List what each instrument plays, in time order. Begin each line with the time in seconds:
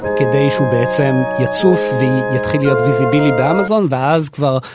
0.00 tuba G#3, trombone D#4, horn C5, trumpet G#5
0.54 tuba F#3
1.06 horn C#5
1.57 tuba G#3, horn C5
2.62 tuba A3, trombone F4, trumpet F5
3.17 trombone D#4